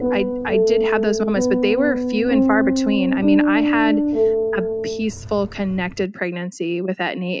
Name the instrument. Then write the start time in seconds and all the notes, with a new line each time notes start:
tuba
0.00 B3
0.47 A3
1.34 B3
2.27 C4
3.21 D4
4.13 A3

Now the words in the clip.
I, I did have those moments, but they were few and far between. I mean, I had a peaceful, connected pregnancy with Etney.